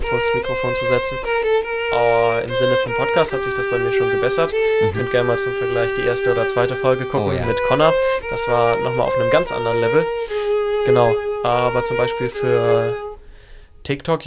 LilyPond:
\new Staff \with { instrumentName = "violin" } { \time 4/4 \tempo 4 = 146 ais'4 c''2 ais'8 a'8 | ais'2 c''4 ais'4 | g'2. a'4 | g'1~ |
g'2 b'4 c''4 | ais'2 c''4 ais'4~ | ais'4 gis'2. | ais'2 gis'2 | }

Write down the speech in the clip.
vors Mikrofon zu setzen. Äh, Im Sinne vom Podcast hat sich das bei mir schon gebessert. Ihr könnt gerne mal zum Vergleich die erste oder zweite Folge gucken Mhm. Oh ja. mit Connor. Das war nochmal auf einem ganz anderen Level. Genau. Aber zum Beispiel für TikTok